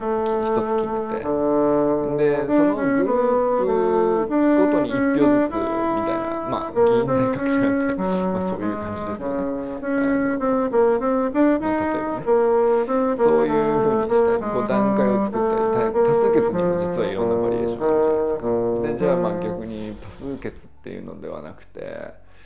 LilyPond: \new Staff \with { instrumentName = "bassoon" } { \time 4/4 \tempo 4 = 98 a2 d2 | d'8 cis'8 b4 a4 d'4 | cis'8 d'8 e'2 ais8 c'8 | cis'4 fis4 gis4 cis4 |
cis'4 c'8 ais8 c'8 d'8 dis'4 | ais4 c'8 ais8 a4 ais8 gis8 | g4 a4 ais4 f4 | ais,4 dis4 ais,4 f4 | }